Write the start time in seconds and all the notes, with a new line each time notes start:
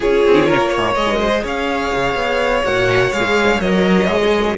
0.00 C#4 F4 G#4 C#5
0.25 C4
0.48 A#3 A#4
0.69 C#5
0.94 G#3 G#4 D#5
1.20 C5
1.44 C#4 C#5 F5
1.93 C#3
2.14 B3
2.63 A#3 F#4 F#5
3.12 G#3 G#4 F5
3.60 F#3 A#4 D#5
4.07 G#3 G#4